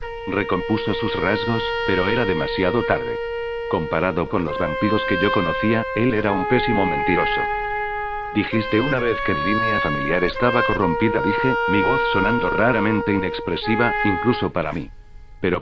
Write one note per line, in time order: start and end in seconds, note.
0.02 4.45 A#4
4.46 6.24 C5
6.24 8.51 G#4
8.51 8.96 C5
8.97 10.33 C#5
10.34 10.80 C5
10.80 13.62 A#4
13.62 14.53 G#4